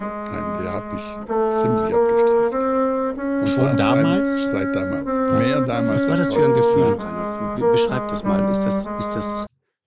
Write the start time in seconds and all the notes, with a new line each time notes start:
0.00 G#3
1.28 A3
1.91 A#3
2.50 C4
3.16 C#4
5.04 C4
5.72 C#4
6.33 A#3
6.97 G#3
7.59 A#3
7.87 G#3
8.23 G3
8.83 G#3